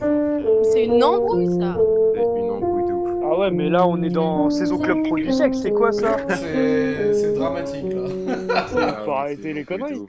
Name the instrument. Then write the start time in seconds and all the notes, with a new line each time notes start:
tuba
0.00 D4
0.43 A3
0.88 A#3
1.30 F3
1.74 A3
2.16 A#3
2.61 F4
3.48 F3
4.35 D4
4.79 D#4
5.26 C4
5.64 G#3
6.06 C#4
6.52 C4
6.96 G#3
7.38 C#4
7.81 F#3
8.71 B3